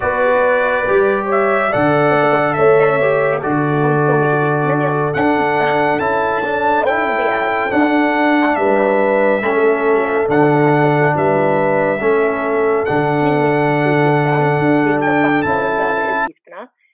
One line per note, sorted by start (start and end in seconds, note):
0.00 0.88 B3
0.00 0.84 F#4
0.00 1.25 B4
0.00 1.26 D5
0.86 1.74 G3
0.86 1.72 G4
1.25 1.68 C#5
1.25 1.72 E5
1.70 2.57 D3
1.70 3.00 A4
1.70 2.55 D5
1.70 2.53 F#5
2.53 3.43 A3
2.53 3.40 C#5
2.53 3.39 E5
3.01 3.42 G4
3.40 5.14 D3
3.40 5.13 F#4
3.40 8.54 A4
3.40 5.13 D5
5.13 5.98 D4
5.13 5.99 D4
5.13 5.99 F#5
5.98 7.70 C#4
5.98 6.42 E4
5.98 6.84 A5
6.44 6.86 D4
6.86 7.70 E4
6.86 7.71 G5
7.70 9.41 D4
7.70 8.56 D4
7.70 8.55 F#5
8.55 9.42 G3
8.55 9.42 B4
8.55 10.27 E5
9.42 10.27 A3
9.42 10.27 C#4
9.42 11.13 A4
10.27 11.14 D3
10.27 11.98 D4
10.27 11.15 F#5
11.15 12.00 G3
11.15 12.01 B4
11.15 12.85 E5
12.00 12.86 A3
12.00 12.86 C#4
12.00 16.27 A4
12.85 14.58 D3
12.85 15.44 D4
12.85 14.99 F#5
14.58 15.44 D4
15.00 15.42 G5
15.42 16.27 C#4
15.42 16.27 E4
15.42 16.27 A5